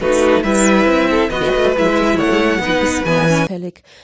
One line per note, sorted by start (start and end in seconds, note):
0.00 0.43 A3
0.00 0.43 D#4
0.00 0.43 F#4
0.00 0.43 B4
0.43 0.86 G3
0.43 1.30 E4
0.43 1.08 B4
0.43 1.29 E5
0.86 1.29 C4
1.10 1.29 A4
1.29 1.52 B3
1.29 1.75 F#4
1.29 2.15 B4
1.29 1.73 D#5
1.55 1.76 A3
1.76 2.18 G#3
1.76 2.60 E4
1.76 2.19 E5
2.15 2.58 A3
2.15 2.59 C#5
2.15 3.04 F#5
2.58 3.02 B3
2.58 3.04 D#4
2.58 3.47 B4
3.04 3.47 E3
3.04 3.28 B3
3.04 3.47 G#5
3.28 3.47 C#4